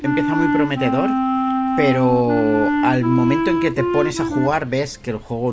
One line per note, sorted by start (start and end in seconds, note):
0.00 0.72 D4
0.72 2.22 C4
2.25 2.99 D4
2.99 3.74 E4
3.74 4.11 F4
4.13 4.29 E4
4.29 4.48 D4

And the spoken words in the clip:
empieza muy prometedor, pero al momento en que te pones a jugar ves que el juego